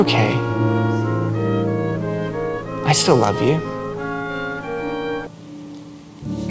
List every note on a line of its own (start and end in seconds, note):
0.00 0.65 A#2
0.00 1.01 C#4
0.00 1.30 F4
0.00 1.33 A#4
0.65 0.98 A#3
1.00 1.33 G#3
1.00 1.33 C4
1.30 2.00 G3
1.30 1.98 A#3
1.30 2.62 D#4
1.30 1.66 D#5
1.66 1.99 C#5
1.98 2.30 G#3
1.98 2.99 G#3
1.98 2.32 C5
2.30 2.63 A#3
2.30 2.65 C#5
2.64 2.97 C4
2.64 4.64 G#4
2.64 3.96 D#5
2.99 3.32 A#3
2.99 3.31 C#4
3.31 3.64 C4
3.31 3.62 D#4
3.62 3.97 G#3
3.62 3.95 C4
3.97 5.27 C#4
3.97 4.28 C#4
3.97 4.62 F5
4.28 4.61 C4
4.62 5.27 A#3
4.62 5.27 A#4
4.62 5.27 G5